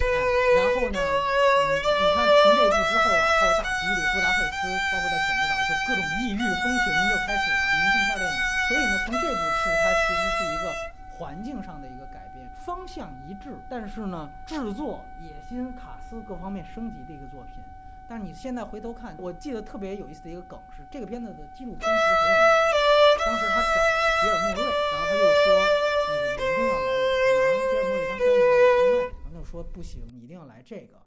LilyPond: \new Staff \with { instrumentName = "violin" } { \time 4/4 \tempo 4 = 66 b'4 cis''4 d''4 e''4 | fis''4 g''2 fis''4 | g''4 fis''4 e''2 | fis''1~ |
fis''1~ | fis''1 | e''4 d''8 e''4. d''4~ | d''4 c''2 b'4 | }